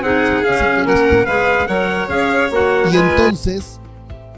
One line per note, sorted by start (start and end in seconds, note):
0.00 0.41 C4
0.00 0.44 D#4
0.00 0.86 G#4
0.00 0.43 F#5
0.43 1.27 C#4
0.43 0.84 C#4
0.43 0.85 F5
0.84 1.26 A#3
0.84 1.25 A#4
0.84 1.26 F#5
1.25 1.68 G#3
1.25 1.67 G#4
1.25 1.67 B4
1.25 1.67 F5
1.67 2.07 F#3
1.67 2.08 A#4
1.67 2.90 C#5
1.67 2.08 F#5
2.07 2.49 C#4
2.07 2.49 G#4
2.07 2.50 F5
2.50 2.91 A#3
2.50 2.92 F#4
2.50 2.92 F#5
2.90 3.31 G#3
2.90 3.31 F4
2.90 3.31 B4
2.90 3.31 G#5